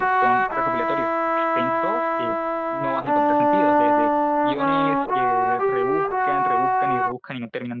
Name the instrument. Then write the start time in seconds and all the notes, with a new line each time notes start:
trombone
0.00 F#4
0.50 E4
3.06 D4
4.56 C#4
5.09 F#4
5.59 G4
6.10 F#4